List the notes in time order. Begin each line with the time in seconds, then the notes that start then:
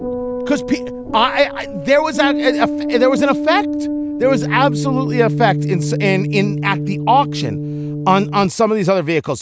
0.00 B3
1.08 C#4
2.13 D4
4.22 D3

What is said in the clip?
because I, I, there was a, a, a, there was an effect. There was absolutely an effect in in in at the auction on on some of these other vehicles.